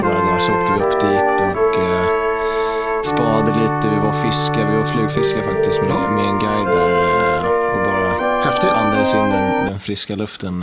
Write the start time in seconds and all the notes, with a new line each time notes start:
0.00 F3 F4 A4 C5
0.77 A#3 E4 G4 D5
1.13 D4
1.52 A3 E4 A4 C#5
3.04 D3 F#4 D5
5.14 G3 G4 A#4
5.53 A3
5.89 A#3 F4
6.64 A3 C5 F5
7.40 A#3 A#4 D5
8.18 B3 D5 G5
8.56 D4
8.92 C4 D#4 C5
9.28 D4 A#4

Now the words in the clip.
på några dagar, så åkte vi upp dit och eh, spade lite, vi var och fiskade, vi var flugfiskade faktiskt med, Ja. med en guide där eh, och bara Häftigt. andades in den, den friska luften.